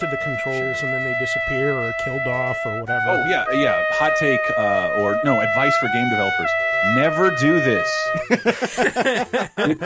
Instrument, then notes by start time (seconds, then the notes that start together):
trumpet
0.00 E5
2.86 F#5
3.45 D#5
5.25 E5
5.84 F#5
6.44 E5
7.04 D#5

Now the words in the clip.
to the controls, and then they disappear or are killed off or whatever. Oh yeah, yeah. Hot take uh, or no advice for game developers: never do this. it's